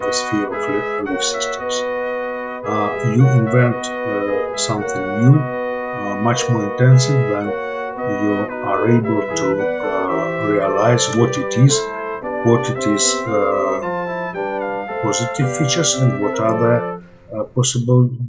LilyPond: <<
  \new Staff \with { instrumentName = "trumpet" } { \time 4/4 \tempo 4 = 113 dis''4 e''4 fis''8 e''8 dis''4~ | dis''4 e''4 fis''8 e''8 dis''4~ | dis''8 e''8 fis''4 dis''2~ | dis''4 e''4 fis''4 dis''4 |
b'4 e''4 fis''4 e''4 | d''2 c''4 d''4 | e''4 f''8 e''8 a''4 g''8 f''8~ | f''2 e''4 d''4 | }
  \new Staff \with { instrumentName = "horn" } { \time 4/4 b'2 cis''4 b'4~ | b'2 cis''4 b'4~ | b'4 cis''4 b'2~ | b'2 cis''4 b'4 |
fis'4 b'4 d''4 c''4~ | c''4 b'4 a'4 g'4~ | g'4 c''2 b'4 | c''4 d''4. c''4. | }
  \new Staff \with { instrumentName = "trombone" } { \time 4/4 fis'4 gis'4 fis'2~ | fis'4 gis'4 fis'2 | gis'4 fis'2.~ | fis'4 gis'4 fis'2 |
dis'4 e'8 gis'16 b'8. a'8 g'4 | a'4 g'4 e'4 d'4 | c'2 f'8 e'8 d'4 | a'4 g'4. a'16 ais'16 a'4 | }
  \new Staff \with { instrumentName = "tuba" } { \time 4/4 b4 gis4 ais4 b4~ | b4 ais8 gis8 ais4 b4 | ais8 gis8 ais4 b2 | ais4 gis4 ais4 b4~ |
b8 a8 g8 e8 b4 e4 | fis4 g4 a4 b4 | c'8 b8 a8 g8 f4 g4 | a4 b4 c'4 f4 | }
>>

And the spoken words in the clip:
the sphere of live systems, uh, you invent uh, something new, uh, much more intensive than you are able to uh, realize what it is, what it is positive features, and what are the possible